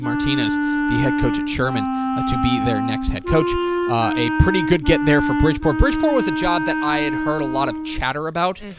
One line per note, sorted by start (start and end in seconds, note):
0.00 1.59 D4
1.59 3.19 C4
3.24 3.98 F4
3.98 4.78 D#4
4.80 5.59 D4
5.59 7.99 D#4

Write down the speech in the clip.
Martinez, the head coach at Sherman, uh, to be their next head coach. Uh, a pretty good get there for Bridgeport. Bridgeport was a job that I had heard a lot of chatter about.